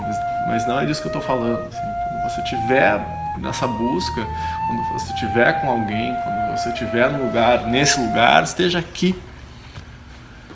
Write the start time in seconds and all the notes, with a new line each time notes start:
0.00 F5
0.83 D#5
1.72 F5
2.52 G5
2.95 G#5
3.41 A#5
4.21 A5
5.07 G5
5.90 F5
6.74 E5
7.61 F5